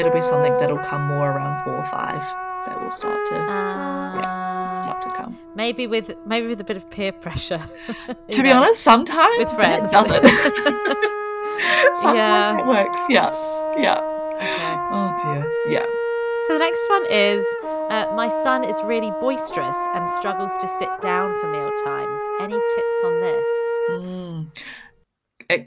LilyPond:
\new Staff \with { instrumentName = "trombone" } { \time 4/4 \tempo 4 = 80 b4 fis'2. | gis'4 cis'8 fis'4. e'4~ | e'1~ | e'8 dis'4 gis'2 f'8~ |
f'4. dis'2 f'8~ | f'8 ais'2. dis'8~ | dis'2 f'4 fis'4 | gis'2 ais'2 | }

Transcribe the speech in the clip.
it'll be something that'll come more around four or five that will start to Uh, start to come. maybe with maybe with a bit of peer pressure. To be know, honest, sometimes with friends. does it. sometimes Yeah. that works. Yeah, yeah. Okay. Oh dear. Yeah. So the next one is uh, my son is really boisterous and struggles to sit down for meal times. Any tips on this? Mm. It